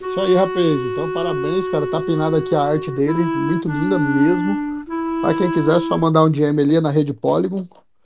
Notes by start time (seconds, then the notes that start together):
0.00 F#4
3.04 E4
3.64 D4
4.86 E4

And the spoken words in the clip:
Isso aí, rapaz. Então, parabéns, cara. Tá pinada aqui a arte dele. Muito linda mesmo. Pra quem quiser, é só mandar um DM ali na rede Polygon.